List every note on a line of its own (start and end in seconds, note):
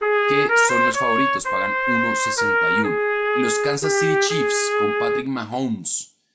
0.01 0.48 G#4
0.48 0.69 A#4
0.69 0.92 C5
0.94 1.41 C#5
1.45 2.37 C5
2.37 2.84 A#4
2.84 3.79 G#4
3.82 4.29 G4
4.29 5.24 G#4